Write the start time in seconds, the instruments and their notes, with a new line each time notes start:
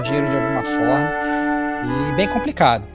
0.00 bassoon C#4, clarinet E4, oboe A4, flute E5
0.61 bassoon D4, clarinet D4, flute F#5
1.86 bassoon B3, oboe B4, flute G#5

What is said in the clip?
dinheiro de alguma forma. E bem complicado.